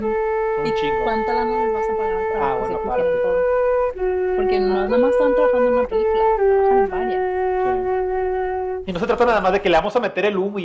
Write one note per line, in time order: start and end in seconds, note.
0.00 2.93 A4
2.93 3.91 B4
3.95 4.88 F#4
4.88 5.86 B4
5.91 6.37 A4
6.37 6.86 G4
6.88 8.84 F#4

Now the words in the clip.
Son ¿Y chingo. ¿Cuánta lana les vas a pagar para ah, que se en todo? Porque no ah. nada más están trabajando en una película, trabajan en varias. Sí. Y no se trata nada más de que le vamos a meter el humo y